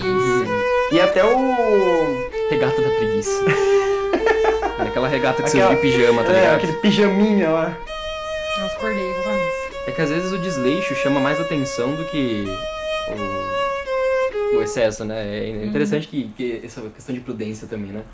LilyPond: \new Staff \with { instrumentName = "violin" } { \time 4/4 \tempo 4 = 130 fis'4 b'4 d''8 cis''8 b'4~ | b'4 a'2 g'4~ | g'4 a'4 ais'2~ | ais'1~ |
ais'4 dis''2 c''4~ | c''4 cis''2.~ | cis''2. dis''4~ | dis''8 cis''4. c''4 gis'4 | }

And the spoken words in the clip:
Isso. Uhum. E até o. Regata da preguiça. É Aquela regata que Aquela- você usa de pijama, tá é, ligado? aquele pijaminha lá. Nossa, acordei, vou pra missa. É que às vezes o desleixo chama mais atenção do que o, o excesso, né? É interessante que, que essa questão de prudência também, né?